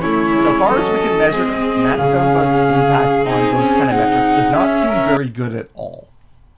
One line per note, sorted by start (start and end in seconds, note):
0.00 0.35 A3
0.00 1.29 C#4
0.00 0.66 E4
0.00 0.65 C#5
0.35 0.67 G#3
0.65 1.32 F#3
0.65 1.30 A4
0.65 1.94 D#5
1.30 1.96 G#3
1.30 1.95 C4
1.30 4.85 G#4
1.95 3.23 C#3
1.95 3.24 C#4
1.95 3.25 F5
3.23 4.52 C4
3.23 3.55 D#4
3.23 3.90 G#5
3.55 3.87 C#4
3.90 4.54 D#4
3.90 4.53 F#5
4.53 5.17 C#4
4.53 5.17 E5
4.87 5.17 A#4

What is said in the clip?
So far as we can measure, Matt Dumba's impact on those kind of metrics does not seem very good at all.